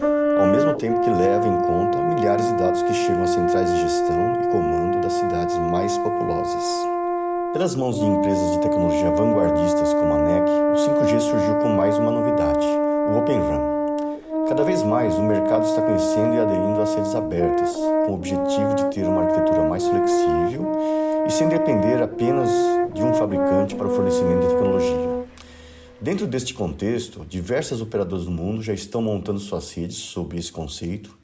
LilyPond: \new Staff \with { instrumentName = "horn" } { \time 4/4 \tempo 4 = 76 d'4 f'2.~ | f'1~ | f'2 d'2~ | d'1~ |
d'2 dis'2~ | dis'2 f'8 dis'8 cis'4 | dis'4 f'4 dis'2 | f'4 dis'8 cis'8 b2 | }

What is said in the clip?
ao mesmo tempo que leva em conta milhares de dados que chegam às centrais de gestão e comando das cidades mais populosas. Pelas mãos de empresas de tecnologia vanguardistas como a NEC, o 5G surgiu com mais uma novidade, o Open RAN. Cada vez mais o mercado está conhecendo e aderindo às redes abertas, com o objetivo de ter uma arquitetura mais flexível e sem depender apenas de um fabricante para o fornecimento de tecnologia. Dentro deste contexto, diversas operadoras do mundo já estão montando suas redes sob esse conceito,